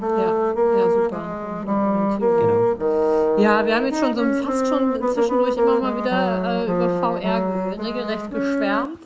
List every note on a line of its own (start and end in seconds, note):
0.00 0.55 A3
0.55 1.10 A#3
1.11 1.65 G#3
1.65 2.19 G3
2.19 2.75 A#3
2.79 3.89 D#3
3.89 4.15 D#4
4.15 4.43 C#4
4.46 5.00 C4
5.00 5.14 B3
5.15 5.28 A#3
5.28 5.55 B3
5.56 5.81 A#3
5.81 6.09 G#3
6.10 6.65 F#3
6.66 7.21 F3
7.22 7.76 F#3
7.76 8.30 G#3
8.30 8.85 C#4